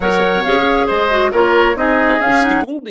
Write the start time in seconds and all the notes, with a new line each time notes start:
0.00 F#3 A#4 C#5 F#5
0.43 C#4 G#4 F5
0.86 G#3 C5 D#5
1.10 F#4
1.31 A#3 F4 A#4 C#5
1.75 C4 D#4 G#4 D#5
2.19 C#4 F5
2.41 D#4 F#5